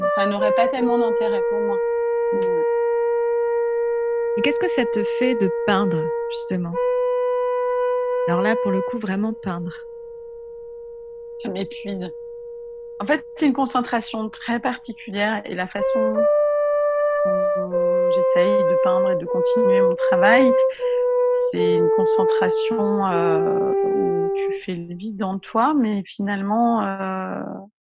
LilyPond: \new Staff \with { instrumentName = "horn" } { \time 4/4 \tempo 4 = 78 d''8 c''8 ais'2.~ | ais'1~ | ais'8. b'2. ais'16~ | ais'1~ |
ais'1~ | ais'8 c''8 d''2 c''4~ | c''4 b'4 c''4 b'4 | a'2 g'2 | }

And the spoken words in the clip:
Ça n'aurait pas tellement d'intérêt pour moi. Ouais. Et qu'est-ce que ça te fait de peindre, justement? Alors là, pour le coup, vraiment peindre. Ça m'épuise. En fait, c'est une concentration très particulière et la façon dont j'essaye de peindre et de continuer mon travail, c'est une concentration euh, où tu fais le vide en toi, mais finalement, euh,